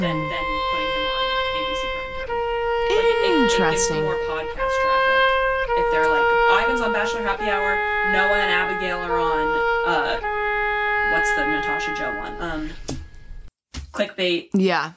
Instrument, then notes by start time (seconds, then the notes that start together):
oboe
0.00 C5
2.27 A#4
4.57 C5
5.68 A#4
7.38 G#4
9.08 A#4
10.21 G#4